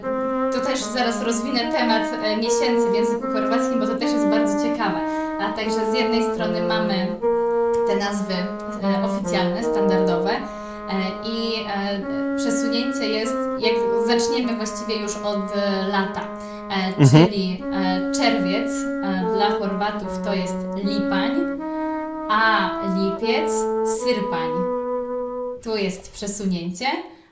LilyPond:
\new Staff \with { instrumentName = "bassoon" } { \time 4/4 \tempo 4 = 75 c'4 gis4 dis'4 ais4 | c'4 d'4 dis'4 a4 | f4 ais4 gis4 g8 f8 | dis4 gis2 cis'4~ |
cis'8 c'8 ais4 gis2~ | gis2 cis'2 | a8 gis8 fis4 cis'4 dis'4 | e'4 a4 b2 | }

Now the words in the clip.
to też zaraz rozwinę temat miesięcy w języku chorwackim, bo to też jest bardzo ciekawe. A także z jednej strony mamy te nazwy oficjalne, standardowe, E, I e, przesunięcie jest, jak zaczniemy właściwie już od lata. E, mhm. Czyli czerwiec dla Chorwatów to jest lipań, a lipiec syrpań. Tu jest przesunięcie.